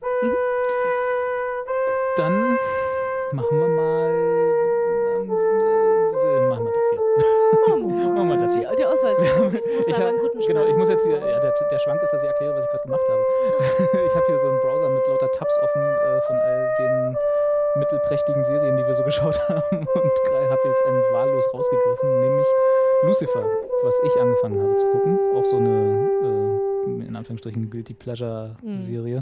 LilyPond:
\new Staff \with { instrumentName = "horn" } { \time 4/4 \tempo 4 = 71 b'2 c''2 | ais'2~ ais'16 a'4 c''8 ais'16~ | ais'16 a'4 f'4 c''4 ais'8.~ | ais'16 a'4 d''2 c''8.~ |
c''2~ c''16 d''4 dis''8.~ | dis''16 d''2.~ d''16 c''8~ | c''4. b'8 c''4. b'16 a'16 | b'4 g'2. | }